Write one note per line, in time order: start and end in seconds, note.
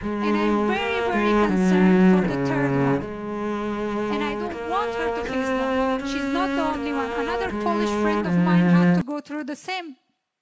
0.02 0.76 G#3
0.76 1.12 A#3
1.12 1.48 G#3
1.48 2.23 F#3
2.27 3.00 C#3
3.00 4.50 G#3
4.51 5.26 A#3
5.27 6.00 C4
6.00 6.74 C#4
6.74 7.49 A#3
7.50 8.24 G#3
8.24 8.99 F3